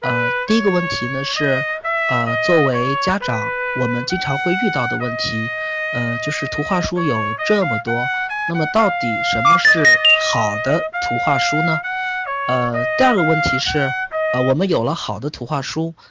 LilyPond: \new Staff \with { instrumentName = "trumpet" } { \time 4/4 \tempo 4 = 132 b'4 cis''2 dis''4 | e''4 dis''4 cis''4 b'4~ | b'4 fis''2 dis''4~ | dis''2.~ dis''16 cis''8.~ |
cis''16 dis''8 f''8 fis''4 gis''8 fis''8 f''8.~ | f''4~ f''16 dis''2~ dis''8. | f''2 fis''4 cis''4 | dis''4 f''4 fis''4 dis''4 | }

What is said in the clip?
呃，第一个问题呢是，呃，作为家长。我们经常会遇到的问题，呃，就是图画书有这么多，那么到底什么是好的图画书呢？呃，第二个问题是，呃，我们有了好的图画书，